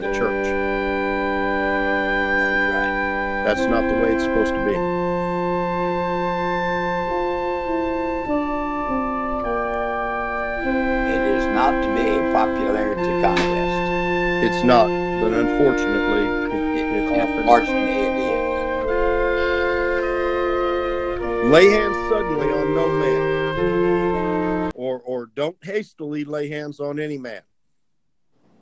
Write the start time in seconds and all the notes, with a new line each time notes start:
0.00 G3 D4 B4 G5
3.53 C4 E4 C5
4.71 F3 F4 A5
7.09 F4
7.65 E4
8.25 D4 D5
8.88 C4
9.43 A#3 G5
10.58 C4 E4
10.64 C5
12.93 F3 F4 A5
15.31 D4 A#4 F5
16.49 D#4 G5
17.07 D4
17.66 C4 C5
18.26 A#3
18.81 A3 F5
18.87 F4
20.01 D#5
21.18 A#3 A#4 D5
22.35 D#3 G4 C5
23.56 F3 F4 A4
24.13 D#4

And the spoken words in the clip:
the church. That is right. That's not the way it's supposed to be. It is not to be a popularity contest. It's not, but unfortunately, it It, it often unfortunately, it is. Lay hands suddenly on no man, or or don't hastily lay hands on any man.